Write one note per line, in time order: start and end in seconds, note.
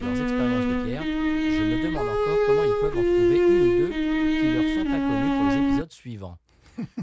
0.01 0.98 B3
0.99 1.95 D#4
1.95 2.92 G#4
2.93 3.90 F4
3.90 4.85 D#4
4.85 5.82 C#4